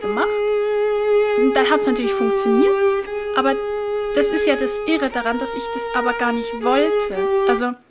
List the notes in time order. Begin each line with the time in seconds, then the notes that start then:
0.00 G#4
2.02 G4
3.06 G#4
5.10 A#4
6.61 G#4
7.15 G4